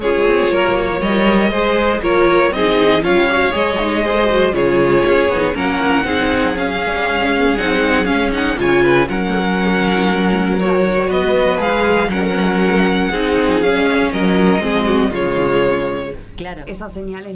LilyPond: <<
  \new Staff \with { instrumentName = "violin" } { \time 4/4 \tempo 4 = 119 cis''2 dis''2 | cis''4 dis''4 f''4 dis''4~ | dis''4 cis''2 fis''4~ | fis''4 f''2 fis''4 |
f''8 fis''8 gis''4 fis''2~ | fis''4 cis''4 dis''4 f''4 | fis''2. f''4 | dis''2 cis''2 | }
  \new Staff \with { instrumentName = "violin" } { \time 4/4 gis'4 ais'8 cis''4. c''4 | ais'4 gis'4 cis''2 | c''4 gis'2 ais'4 | gis'1~ |
gis'4 cis''8 b'8 ais'2~ | ais'2 b'2 | ais'2 gis'2 | ais'4 gis'8 fis'8 f'2 | }
  \new Staff \with { instrumentName = "viola" } { \time 4/4 f'2 ais'4 gis'4 | f'4 dis'4 f'8 fis'8 gis'8 dis'8 | gis'8 fis'8 f'4. dis'8 cis'4 | dis'4 cis'2 dis'4 |
cis'8 dis'8 f'4 cis'2~ | cis'4 fis'2 gis'4 | cis'2 dis'4 cis'4~ | cis'4 c'4 gis2 | }
  \new Staff \with { instrumentName = "cello" } { \time 4/4 cis'8 c'8 ais4 g4 gis4 | ais4 c'4 cis'4 gis4~ | gis4 cis4 cis'8 b8 ais4 | c'4 cis'2 c'4 |
cis'4 cis4 fis2~ | fis2 b4 gis4 | fis2 c'4 cis'4 | fis4 gis4 cis2 | }
>>